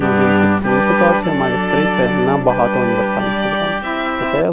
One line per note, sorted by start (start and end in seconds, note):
0.00 0.60 G2
0.00 0.61 B3
0.00 0.60 D4
0.00 0.61 G4
0.60 1.21 G3
0.60 3.81 D4
0.60 1.22 G4
0.60 1.22 B4
1.22 2.46 F#3
1.22 2.45 A4
1.22 2.45 D5
2.47 3.81 G3
2.47 4.42 G4
2.47 3.19 B4
3.19 3.80 D5
3.81 4.42 C4
3.81 4.42 E4
3.81 4.42 E5